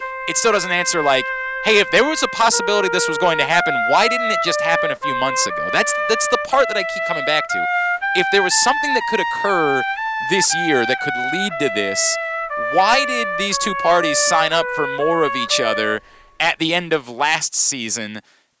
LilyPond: \new Staff \with { instrumentName = "trumpet" } { \time 4/4 \tempo 4 = 120 c''1~ | c''4 ais'2 f''4 | e''4 d''4 c''4 d''4~ | d''4 e''2 f''4 |
g''4 a''4 ais''4 g''4 | a''4 g''4 fis''4 e''4~ | e''4 d''2 cis''4 | d''4 b'4 cis''4 d''4 | }